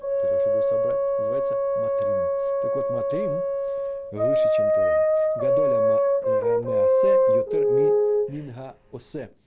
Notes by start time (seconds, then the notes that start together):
0.00 C#5
4.16 D#5
5.39 C#5
6.22 C5
6.42 A#4
6.65 C5
7.46 G#4